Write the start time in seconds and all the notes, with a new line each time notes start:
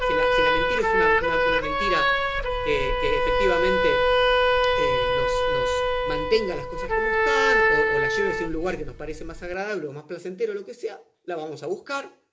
0.00 B4
0.82 A4
1.22 B4
1.62 C#5
2.44 B4
6.89 A4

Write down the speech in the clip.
Si la, si la mentira es una, mentira que, efectivamente eh, nos, nos, mantenga las cosas como están, o, la lleve hacia un lugar que nos parece más agradable o más placentero, lo que sea, la vamos a buscar,